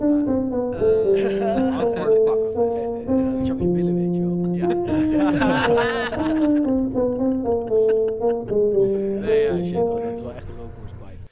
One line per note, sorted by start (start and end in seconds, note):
0.00 0.26 D4
0.26 0.51 C4
0.51 0.76 B3
0.79 1.03 A3
1.03 1.54 G3
1.54 1.79 C4
1.79 2.04 A#3
2.04 2.55 A3
2.55 3.06 A#3
3.07 3.58 C4
3.59 4.62 F3
4.62 4.87 F4
4.87 5.13 D#4
5.13 5.38 D4
5.38 5.64 C4
5.64 6.15 A#3
6.16 6.40 D#4
6.40 6.64 D4
6.64 6.90 C4
6.94 7.18 B3
7.18 7.44 C4
7.44 7.69 A#3
7.69 8.20 A3
8.20 8.45 A#3
8.49 8.72 G#3
8.72 9.24 G3
9.25 9.49 A3
9.49 9.74 F3
9.74 10.25 A#3